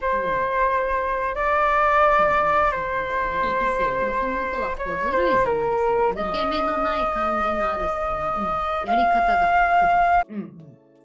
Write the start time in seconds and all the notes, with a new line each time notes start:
0.01 C5
1.35 D5
2.71 C5
4.78 C#5
5.12 C5
5.45 A#4
6.15 D#5
8.86 F5